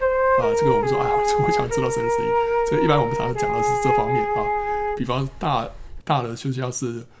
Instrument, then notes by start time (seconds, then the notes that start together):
flute
0.00 C5
0.41 A#4
0.82 G#4
1.69 A#4
3.34 G#4